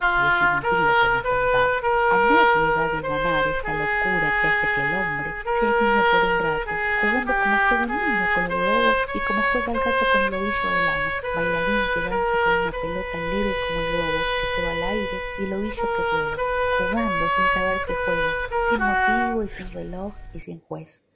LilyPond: \new Staff \with { instrumentName = "oboe" } { \time 4/4 \tempo 4 = 99 f'4 ais'4 b'4 ais'4~ | ais'4 c''4 gis'2~ | gis'4 ais'2 gis'4 | g'4 gis'4 c''4 cis''4 |
c''4 cis''4. b'4. | ais'4 b'2.~ | b'2 ais'4 b'4 | cis''4. b'4 ais'8 fis'4 | }